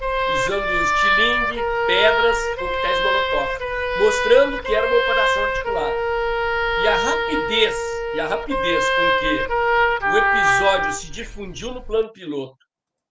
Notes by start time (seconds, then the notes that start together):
0.00 C5
0.51 D5
1.56 A#4
2.56 C5
3.59 B4
4.64 C5
5.64 A#4
8.49 C5
9.48 A#4
10.00 G4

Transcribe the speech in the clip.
usando estilingue, pedras, coquetéis molotov, mostrando que era uma operação articulada. E a rapidez, e a rapidez com que o episódio se difundiu no plano piloto